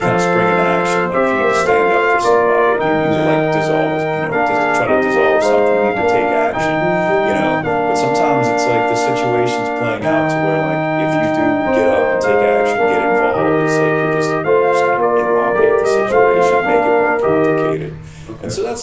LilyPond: <<
  \new Staff \with { instrumentName = "trumpet" } { \time 4/4 \tempo 4 = 108 f''2 e''4 f''4 | d''4 g''2~ g''8. f''16~ | f''8. dis''4 f''2 g''16~ | g''4.~ g''16 f''2~ f''16~ |
f''2 g''2~ | g''2 f''2 | dis''2 f''4 d''4~ | d''8 dis''8 f''2 dis''4 | }
  \new Staff \with { instrumentName = "horn" } { \time 4/4 c''1 | ais'1~ | ais'16 gis'8 g'4 c''4 ais'4~ ais'16~ | ais'1~ |
ais'1~ | ais'4 c''2 ais'4~ | ais'2 c''4 ais'4~ | ais'4 c''4 ais'2 | }
  \new Staff \with { instrumentName = "trombone" } { \time 4/4 a'2 g'4 f'4~ | f'4 dis'2~ dis'8. d'16~ | d'8. dis'2 d'4 dis'16~ | dis'4.~ dis'16 d'2~ d'16~ |
d'2 dis'2~ | dis'2. d'4 | g'2 f'2 | g'4 f'4 d'4 g'4 | }
  \new Staff \with { instrumentName = "tuba" } { \time 4/4 f2 c'8 ais8 a4 | ais4 dis2~ dis8. ais16~ | ais8. c'8 ais8 gis4 ais4 dis16~ | dis16 f8 g8 dis8 ais2~ ais16~ |
ais2 dis2 | dis'8 d'8 c'8 ais8 gis4 ais4 | dis2 a4 ais4 | a8 g8 a4 ais4 dis4 | }
>>